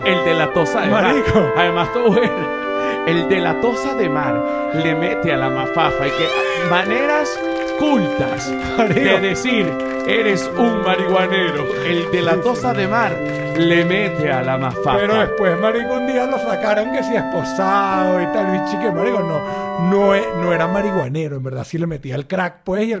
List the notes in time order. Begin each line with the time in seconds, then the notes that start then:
0.00 C4 G4 E5
0.50 B3 D4 D5
1.06 A3 E4 A4 C5
2.10 B3 D4 D5
2.63 G4
3.14 C4 E5
3.69 C4
4.22 D4 D5 F5
4.75 B3
5.26 E4 G4 E5
5.79 F4 C5
6.31 G4 D5
6.84 F4 B4
7.34 E4 C5 G5
7.87 D4
8.38 C4 F5
8.44 G4
8.97 B3
9.44 C4 C5 E5
10.50 F3 A4 D5
11.57 G3 G4 B4
12.61 C3 E5
12.68 C5
13.16 D3
13.70 E3
14.22 F3
14.72 G3 B4 D5
15.25 A3 C5
15.78 B3 D5 G5
16.82 C4 E5 A5
17.89 D4 F#4 D5
18.93 G3 G4 B5
19.45 F#4
20.00 A3 E4 C#5
20.52 A5